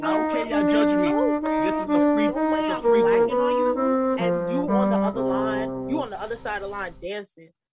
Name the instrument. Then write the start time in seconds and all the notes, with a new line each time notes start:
bassoon
0.00 D#4
0.50 D4
1.41 D#4
1.87 D4
2.34 D#4
2.82 A#3
3.28 B3
3.74 C4
4.18 F3
4.66 G3
5.12 C3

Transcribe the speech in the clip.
no I don't care y'all there's judge me. no way, This is a there's free- No way it's a I'm free blacking zone. on you, and you on the other line. You on the other side of the line dancing.